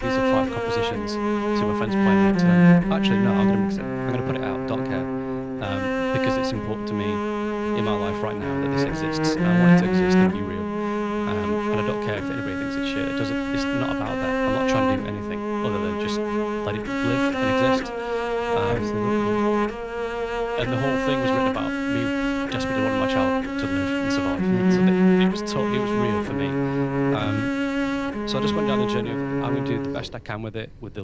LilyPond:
\new Staff \with { instrumentName = "cello" } { \time 4/4 \tempo 4 = 64 c'8 ais8 gis4 g8 f8 g4 | c2 c'4 gis4~ | gis4 cis8 dis8 f8 fis8 gis4~ | gis4 cis'2 c'4 |
gis2 cis'8 c'8 ais4 | gis4 ais4 c'4 cis'4 | c'4 cis'4 fis4 gis4 | cis4 cis'4 gis4 cis4 | }